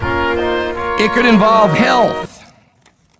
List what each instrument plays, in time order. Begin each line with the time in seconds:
0.00 double bass A#3, trombone C#4, violin F4, oboe A#4
0.35 trombone D#4, oboe C5
0.75 trombone F4, violin A#4, oboe C#5
1.13 double bass G#3
1.50 double bass F#3, trombone D#4, oboe D#5